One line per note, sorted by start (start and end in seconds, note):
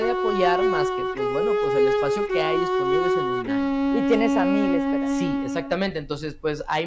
0.00 1.15 F#4
1.17 2.29 G#4
2.29 3.44 F#4
3.46 5.76 C#4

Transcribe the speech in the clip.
de apoyar más que pues bueno, pues el espacio que hay disponible es en un año. Y tienes a mil esperando. Sí, exactamente. Entonces pues hay